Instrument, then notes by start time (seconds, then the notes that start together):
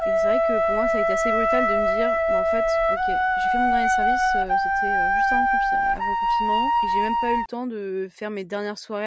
flute
0.00 E5
2.96 F#5
4.48 G5
5.98 A#5